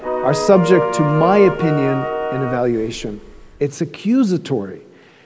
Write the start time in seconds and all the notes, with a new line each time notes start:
0.00 B3 D#4 F#4 D#5
0.27 G#4
0.50 A#3 F4 A#4 D5
1.57 D#3 F#4 D#5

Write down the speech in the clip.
are subject to my opinion and evaluation. It's accusatory.